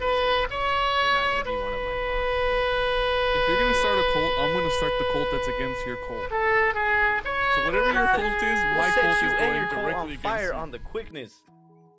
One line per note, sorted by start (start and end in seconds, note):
0.00 0.47 B4
0.50 1.44 C#5
1.45 6.29 B4
6.30 6.74 A4
6.74 7.21 G#4
7.24 7.72 C#5
7.72 7.93 B4
7.93 8.17 F#4
8.20 10.09 G#4